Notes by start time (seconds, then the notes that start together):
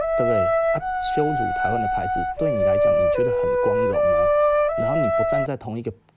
0.00 E5
0.79 F#5
2.37 D5
3.14 B4
3.92 D5
4.68 E5